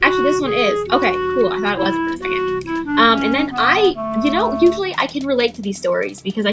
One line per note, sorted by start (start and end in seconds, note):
0.01 0.43 F#4
0.43 0.86 G#4
0.86 1.74 F#4
1.74 2.18 E4
2.18 2.62 F#4
2.64 2.84 E4
2.84 3.06 D4
3.07 3.49 C#4
3.49 3.93 B3
3.94 4.81 A3